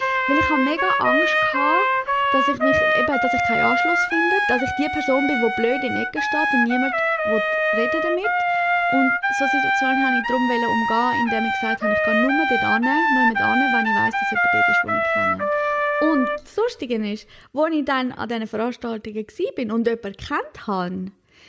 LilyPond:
\new Staff \with { instrumentName = "trumpet" } { \time 4/4 \tempo 4 = 117 c''4. cis''8 dis''4 c''4 | cis''4 dis''4 f''2 | gis''4 fis''2. | gis''4 fis''8 e''8 dis''2 |
f''2 g''2 | ais''2 g''4 dis''4 | g''4 a''4 g''4 a''8 g''8 | f''4 e''4 d''2 | }